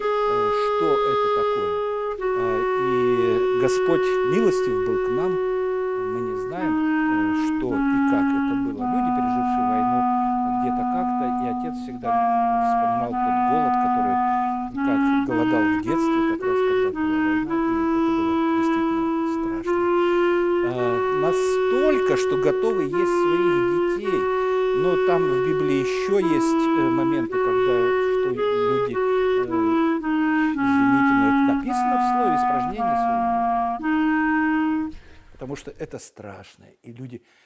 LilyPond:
\new Staff \with { instrumentName = "clarinet" } { \time 4/4 \tempo 4 = 55 gis'2 fis'2~ | fis'2 dis'4 cis'4 | b2. ais4 | b4. cis'8 dis'8 e'8 fis'8 dis'8 |
e'2 f'4 fis'4~ | fis'4 f'4 fis'2 | e'4 fis'4 gis'8 fis'8 e'8 dis'8 | cis'4 b4 ais4 dis'4 | }